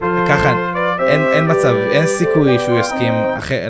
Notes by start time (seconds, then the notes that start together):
0.00 F3 F4 A4 C5
0.73 B4 D5
0.98 C4 G4 C5 E5
1.46 G3 B4 D5
2.20 A3 C5
2.43 B3 D5 G5
2.70 F4
2.90 C4 D#4 C5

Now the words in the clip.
ככה, אין, אין מצב, אין סיכוי שהוא יסכים אחר,